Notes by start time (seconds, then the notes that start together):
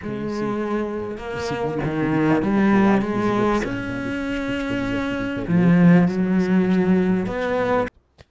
0.02 G#3
1.17 A#3
1.83 D#3
2.42 G3
3.01 G#3
3.64 C#4
5.47 F3
6.07 F#3
7.26 B3